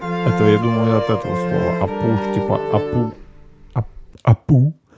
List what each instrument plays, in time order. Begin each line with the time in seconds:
0.00 cello F3, trombone F4, horn A4, violin F5
0.61 cello A#3, horn A#4, violin D5
1.22 cello F3, horn A4, violin C5
1.55 trombone E4
1.86 cello G3, trombone D4, violin A#4
2.17 horn G4
2.47 cello D3, violin A4
2.82 horn F#4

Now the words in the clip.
Это, я думаю, от этого слова. Опуш, типа, опу, оп- опу,